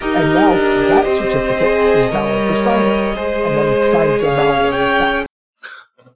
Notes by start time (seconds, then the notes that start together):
0.00 D#4 G4 A#4 D#5
0.51 D4
1.03 C4 C5
1.59 G#4
2.09 G3 A#4 C#5
3.15 G#3 G#4 C5
4.18 C#4 C#5 F5
4.71 G5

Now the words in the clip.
And now that certificate is valid for signing and then signed their malware with that.